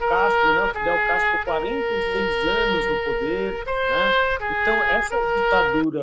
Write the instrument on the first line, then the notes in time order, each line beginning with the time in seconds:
oboe
0.00 A#4
0.74 G#4
1.46 A#4
3.66 C5
4.39 G#4
5.10 A#4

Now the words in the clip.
Castro, né, o Fidel Castro, por 46 uhum. anos no poder, né? Então, essa ditadura